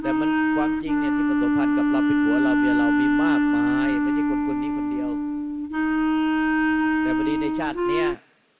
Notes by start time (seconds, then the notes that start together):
0.00 D#4
0.85 D4
5.70 D#4
7.73 F4